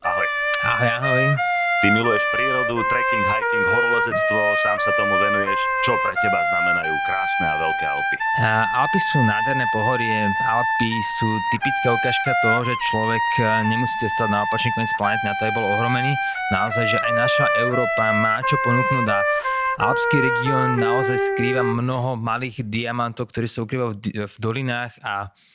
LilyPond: \new Staff \with { instrumentName = "trumpet" } { \time 4/4 \tempo 4 = 88 d''4. dis''8 f''4 d''4 | c''4 ais'4 dis''4 d''4 | c''4 f''4 g''2 | a''1 |
ais''4 g''4 f''8 c'''16 ais''4~ ais''16 | a''2 g''2 | fis''8 e''8 d''4 e''4 c''4 | d''8 c''8 ais'4 a'8 g'4. | }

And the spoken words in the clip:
Ahoj. Ahoj, ahoj. Ty miluješ prírodu, trekking, hiking, horolezectvo, sám sa tomu venuješ. Čo pre teba znamenajú krásne a veľké Alpy? Alpy sú nádherné pohorie. Alpy sú typická ukážka toho, že človek e, nemusí cestovať na opačný koniec planety, na to aj bol ohromený. Naozaj, že aj naša Európa má čo ponúknuť a Alpský región naozaj skrýva mnoho malých diamantov, ktorí sa ukrývajú v, v dolinách a